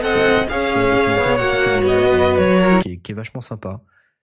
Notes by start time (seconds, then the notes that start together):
0.00 C4 A4 D#5 F#5
0.48 C#4 G#4 C#5 F5
1.17 B3
1.36 A#3 F#4 F#5
1.82 B3 D#5
2.05 B4
2.37 F#3 C#5
2.60 A#4
2.71 E4